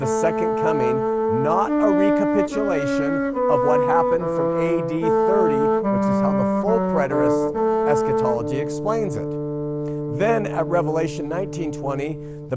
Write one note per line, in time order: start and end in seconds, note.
0.00 1.66 A3
1.66 2.49 D4
2.50 3.33 C#4
3.33 4.16 B3
4.19 5.00 E3
5.00 5.81 A3
5.81 6.65 G3
6.65 7.06 F#3
7.08 7.50 D3
7.53 8.36 A3
8.36 12.50 D3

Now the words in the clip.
the second coming, not a recapitulation of what happened from AD 30, which is how the full preterist eschatology explains it. Then at Revelation 19:20, the